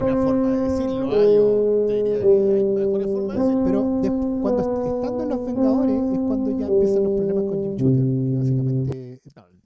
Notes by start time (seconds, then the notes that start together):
0.00 C4
1.09 G#3
2.21 G3
3.35 C4
4.45 B3
5.56 C4
6.67 G3
7.78 C3